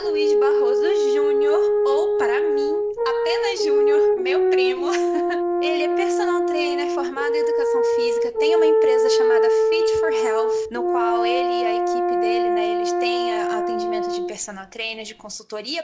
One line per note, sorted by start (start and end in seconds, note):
0.00 2.97 G#4
2.97 3.57 A#4
3.57 4.16 G#4
4.16 4.75 F#4
4.75 7.15 F4
7.17 8.35 A#4
8.35 10.74 A4
10.74 14.34 F4